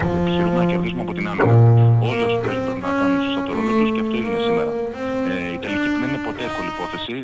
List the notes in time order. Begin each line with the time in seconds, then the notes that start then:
0.00 F3
1.42 A#2
2.09 A#3
2.46 C4
2.81 C#4
3.53 A3
4.23 A#3
4.93 C4
5.65 D4
6.37 D#4